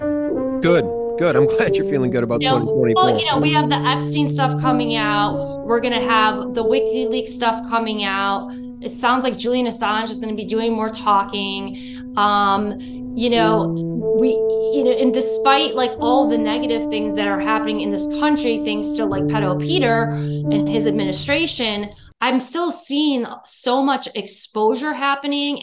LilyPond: \new Staff \with { instrumentName = "tuba" } { \time 4/4 \tempo 4 = 91 d'8 c'8 ais4 a8 g8 fis8 d8 | a4 d2 d'4 | cis'4 b4 a4 b4~ | b1~ |
b1~ | b16 e4 a2~ a8.~ | a16 d'2.~ d'8.~ | d'4 d2 d'4 | }